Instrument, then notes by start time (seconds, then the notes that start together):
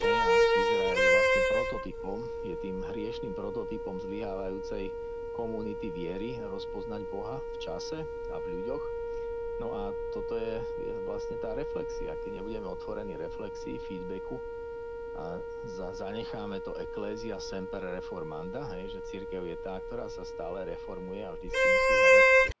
violin
0.00 A#4
0.94 C5
1.86 A#4
21.54 C5